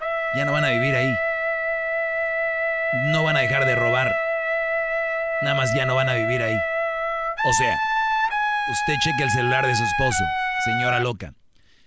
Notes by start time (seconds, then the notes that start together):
0.00 E5
7.37 A5
8.30 G#5
10.10 F#5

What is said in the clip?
Ya no van a vivir ahí. No van a dejar de robar. Nada más ya no van a vivir ahí. O sea, usted cheque el celular de su esposo, señora loca.